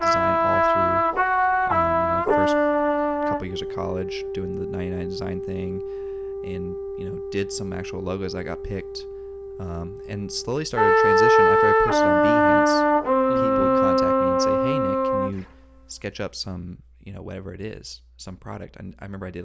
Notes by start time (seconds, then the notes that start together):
0.00 E4
1.16 F#4
1.70 E4
2.29 D4
3.42 G4
10.76 A4
11.89 D4
13.04 C4